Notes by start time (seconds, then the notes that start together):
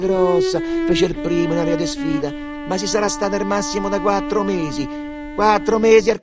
0.02 F#4
0.54 E4
1.15 D4
1.95 C#4
2.24 D4